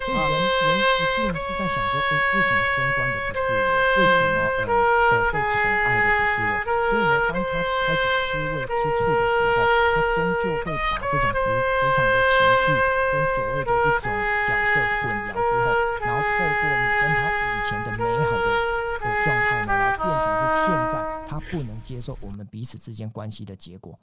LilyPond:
\new Staff \with { instrumentName = "oboe" } { \time 4/4 \tempo 4 = 90 c''2 cis''2~ | cis''4 c''2 ais'4 | gis'2 ais'4 c''4~ | c''4 ais'2. |
dis''8 cis''8 c''2.~ | c''8 ais'8 gis'2 ais'4 | gis'2. ais'4~ | ais'8 gis'4 g'8 dis'2 | }